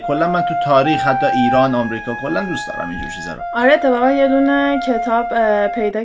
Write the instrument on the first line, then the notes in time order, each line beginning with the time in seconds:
flute
0.00 F5
0.83 G5
1.66 G#5
3.37 F5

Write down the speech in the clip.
کلا من تو تاریخ حتی ایران آمریکا کلا دوست دارم اینجور چیزا رو. آره اتفاقا یه دونه کتاب پیدا